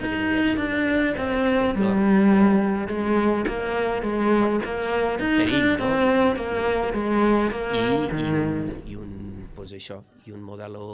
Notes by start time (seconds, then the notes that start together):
0.00 D#4
0.57 D4
1.17 C4
1.75 G3
2.87 G#3
3.47 A#3
4.02 G#3
4.64 A#3
5.19 D#4
5.50 D4
5.78 C4
6.36 A#3
6.93 G#3
7.50 A#3
8.11 D#3